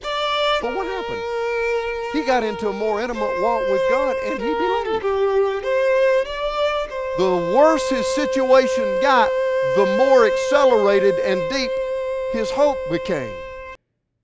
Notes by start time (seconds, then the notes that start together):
0.03 D5
0.61 A#4
3.13 C5
4.39 A#4
4.85 A4
5.01 G4
5.63 C5
6.25 D5
6.90 C5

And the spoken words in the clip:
But what happened? He got into a more intimate walk with God and he believed. The worse his situation got, the more accelerated and deep his hope became.